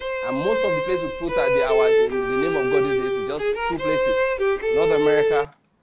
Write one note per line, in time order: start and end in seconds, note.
0.00 1.26 C5
1.28 1.67 B4
1.67 2.09 A4
2.10 3.35 G4
3.38 3.54 G#4
3.54 3.75 A#4
3.78 4.38 C5
4.38 4.59 G4
4.61 5.45 A4